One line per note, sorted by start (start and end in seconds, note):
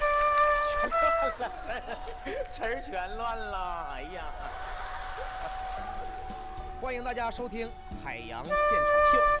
0.00 0.89 D5
0.90 1.33 E5
1.33 8.49 F#5
8.49 9.38 D5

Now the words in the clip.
全乱了，词儿词儿全乱了，哎呀！欢迎大家收听海洋现场秀，